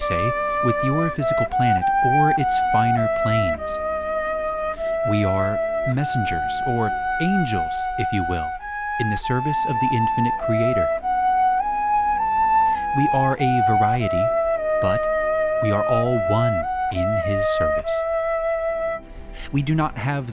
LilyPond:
\new Staff \with { instrumentName = "flute" } { \time 4/4 \tempo 4 = 101 d''2 e''8 fis''8 g''4 | fis''4 e''4 dis''2 | e''2 fis''2~ | fis''2~ fis''8 gis''4 a''8~ |
a''4. e''4 fis''4 gis''8~ | gis''8 a''4 gis''4 fis''4 e''8~ | e''8 dis''2~ dis''8 e''4 | fis''8 e''8 dis''4 e''2 | }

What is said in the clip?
say, with your physical planet or its finer planes. We are messengers, or angels, if you will, in the service of the infinite Creator. We are a variety, but we are all one in His service. We do not have